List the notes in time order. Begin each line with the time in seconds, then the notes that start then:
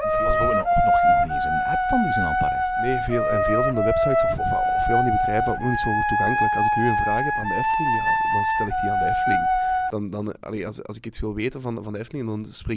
0.00 D#5
0.64 F5
1.27 F#5
3.09 D#5
3.73 E5
4.36 F#5
5.57 G#5
7.43 A5
8.68 F#5